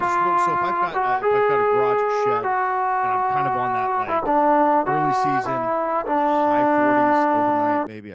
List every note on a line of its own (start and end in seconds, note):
0.00 0.90 F4
0.94 1.21 F#4
1.21 2.43 G#4
2.43 4.07 F#4
4.07 4.22 E4
4.25 4.86 D4
4.86 5.45 F#4
5.45 6.05 E4
6.06 7.87 D4